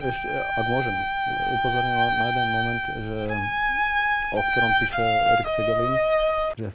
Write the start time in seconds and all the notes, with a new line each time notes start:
0.00 G5
3.28 G#5
4.36 G5
4.91 F5
5.44 D#5